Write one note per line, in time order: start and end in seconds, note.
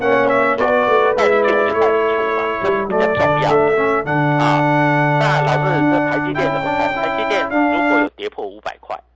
0.00 0.58 A#3
0.00 0.58 C#4
0.00 0.58 C#5
0.00 0.28 F#5
0.28 0.57 E5
0.58 0.86 B3
0.58 1.16 F#4
0.58 1.73 B4
0.58 1.16 D5
0.86 1.15 A3
1.16 1.73 G#3
1.16 2.89 E4
1.16 1.43 E5
1.43 1.72 D5
1.73 2.59 A3
1.73 8.07 A4
1.73 2.88 C#5
2.62 2.87 G3
2.87 3.16 F#3
2.87 3.16 A3
2.87 3.48 D5
3.16 3.45 D3
3.16 3.73 D4
3.47 4.05 A3
3.47 4.05 E5
3.76 4.05 C#4
4.05 5.77 D3
4.05 6.34 D4
4.05 6.34 F#5
5.77 6.35 D4
6.34 7.50 C#4
6.34 6.63 E4
6.34 7.49 G5
6.63 6.92 D4
6.95 7.52 E4
7.50 8.07 D4
7.50 8.07 F5